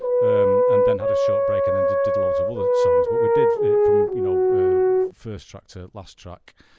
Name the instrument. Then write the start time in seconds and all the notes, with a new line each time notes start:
horn
0.00 B4
0.99 C#5
2.55 B4
3.06 A#4
3.56 G#4
4.07 F#4